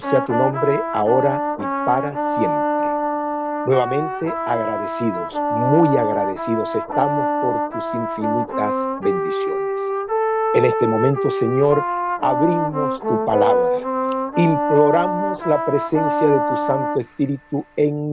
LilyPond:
\new Staff \with { instrumentName = "trombone" } { \time 4/4 \tempo 4 = 113 cis'8 d'8 e'4 d'4 cis'4 | d'2. fis'4 | e'2 d'2 | e'4 d'4. e'4 d'8 |
c'4 g'2 a'4~ | a'4 g'4 f'4 d'4 | c'8 a8 b4 c'4 d'4~ | d'4 e'4 d'2 | }